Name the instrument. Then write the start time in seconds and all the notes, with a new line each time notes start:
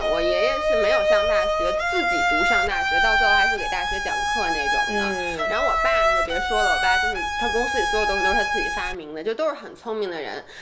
violin
0.00 D#5
1.79 F5
2.69 G5
3.57 G#5
5.38 E5
6.28 F#5
7.14 G#5